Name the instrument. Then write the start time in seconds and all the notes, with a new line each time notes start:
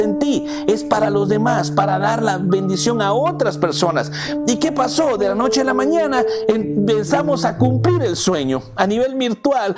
tuba
0.00 D4
0.93 D3
4.25 D4
4.93 C#4
5.16 B3
5.41 A3
5.65 G#3
6.12 A3
6.59 D3
7.05 E3
7.57 A2